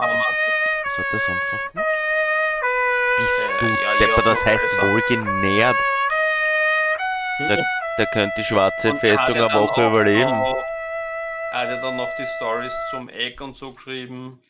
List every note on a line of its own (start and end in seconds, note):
0.01 0.83 D#5
0.83 1.70 C#5
1.76 2.62 D#5
2.62 3.48 B4
3.48 4.34 C#5
4.34 5.21 B4
5.25 6.09 C#5
6.09 6.96 D#5
6.98 7.81 F#5
7.81 13.02 E5